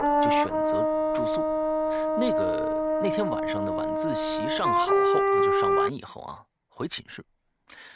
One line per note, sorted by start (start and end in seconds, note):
0.00 0.48 D4
0.48 4.62 D#4
4.62 4.87 F4
4.87 5.89 G4